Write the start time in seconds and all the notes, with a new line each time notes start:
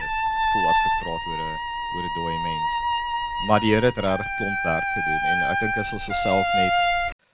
0.00 A5
1.02 A#5
4.07 G5
6.09 F5